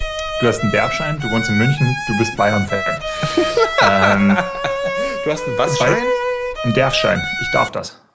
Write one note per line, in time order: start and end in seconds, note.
0.00 0.58 D#5
0.58 1.17 E5
1.20 1.76 F#5
1.76 2.36 G#5
2.37 2.67 F#5
2.69 2.99 E5
3.01 3.57 D#5
3.57 4.16 E5
4.17 5.35 C#5
5.35 6.54 B4
6.55 7.15 D#5
7.15 7.68 F#5